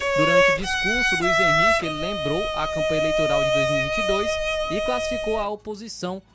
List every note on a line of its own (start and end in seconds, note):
0.00 0.59 C#5
0.63 1.21 F#5
1.21 1.82 E5
1.82 5.46 D#5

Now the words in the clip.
Durante o discurso, Luiz Henrique lembrou a campanha eleitoral de 2022 e classificou a oposição